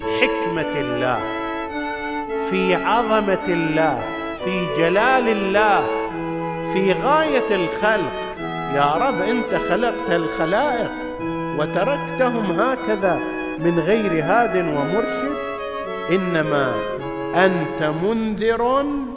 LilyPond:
<<
  \new Staff \with { instrumentName = "violin" } { \time 4/4 \tempo 4 = 106 cis''4 d''4 e''4 fis''4 | e''2 fis''4 e''8. d''16~ | d''8. e''8 d''8 cis''4 b'4~ b'16~ | b'8. cis''4 dis''4 e''4 fis''16~ |
fis''8. e''8 fis''2~ fis''8 gis''16~ | gis''2~ gis''8 fis''8 gis''4 | a''8 gis''4. fis''4 e''8 dis''8 | e''4 dis''4 cis''2 | }
  \new Staff \with { instrumentName = "flute" } { \time 4/4 a'4. gis'8 a'2~ | a'2.~ a'8. b'16~ | b'4.~ b'16 a'4 gis'4~ gis'16~ | gis'8. a'2 gis'4 b'16~ |
b'4.~ b'16 cis''4 b'4~ b'16~ | b'1 | cis''8 dis''8 e''4 dis''4 cis''4~ | cis''4 c''4 gis'2 | }
  \new Staff \with { instrumentName = "clarinet" } { \time 4/4 e'4 d'4 e'4 d'4 | cis'2 d'4 e'8. fis'16~ | fis'8. e'2.~ e'16~ | e'4.~ e'16 fis'4 b4 d'16~ |
d'8. e'2 dis'4 e'16~ | e'2. fis'4 | e'8 dis'8 cis'8 fis'8 gis'2 | a'8 fis'8 dis'8 e'16 fis'16 e'2 | }
  \new Staff \with { instrumentName = "tuba" } { \time 4/4 a4 b4 cis'4 d'4 | a2 d'4 cis'8. b16~ | b16 a8 gis4 a4 e4~ e16~ | e8. a4 fis4 e4 b16~ |
b16 a8 gis4 a4 b4 e16~ | e2 e'4 dis'4 | cis'2 c'4 cis'4 | fis4 gis4 cis2 | }
>>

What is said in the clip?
حكمة الله في عظمة الله في جلال الله في غاية الخلق. يا رب أنت خلقت الخلائق وتركتهم هكذا من غير هاد ومرشد إنما أنت منذر